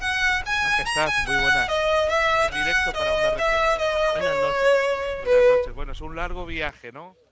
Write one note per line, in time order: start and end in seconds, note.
0.00 0.42 F#5
0.46 0.85 G#5
0.85 1.06 A#5
1.06 1.26 G#5
1.26 1.68 F#5
1.68 2.09 D#5
2.09 2.51 E5
2.51 2.93 F#5
2.93 3.35 D#5
3.38 3.78 E5
3.78 4.20 D#5
4.20 5.25 C#5
5.25 5.67 B4